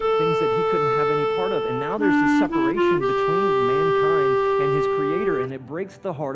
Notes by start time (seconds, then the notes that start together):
0.00 A4
1.98 D4
2.49 E4
2.74 F4
2.99 G4